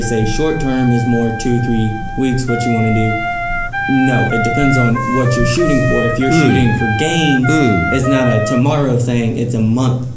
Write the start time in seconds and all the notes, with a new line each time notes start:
0.00 G5
2.47 F5
3.71 G5
4.30 F5
4.94 C5
5.24 D5
5.57 D#5
6.20 F5
6.48 G5
6.63 G#5
6.78 G5
7.42 F5
8.03 D#5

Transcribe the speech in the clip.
say short term is more two, three weeks, what you want to do. No, it depends on what you're shooting for. If you're Mm. shooting for gains, Mm. it's not a tomorrow thing, it's a month